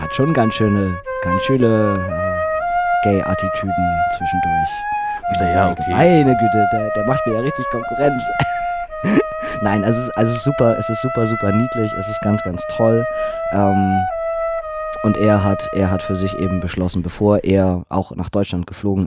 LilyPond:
\new Staff \with { instrumentName = "flute" } { \time 4/4 \tempo 4 = 115 cis''2 c''4 cis''4 | dis''4 f''4 dis''4 f''4 | g''4 gis''4 f''4 fis''4 | f''4 dis''4 cis''4 f''4~ |
f''4 dis''2. | e''1 | dis''4. e''8 fis''4 e''4 | dis''1 | }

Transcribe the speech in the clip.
hat schon ganz schöne, ganz schöne äh, Gay-Attitüden zwischendurch. So Naja, denke, okay. Meine Güte, der, der macht mir ja richtig Konkurrenz. Nein, also, es ist- also es ist super, es ist super, super niedlich, es ist ganz, ganz toll. Ähm, und er hat, er hat für sich eben beschlossen, bevor er auch nach Deutschland geflogen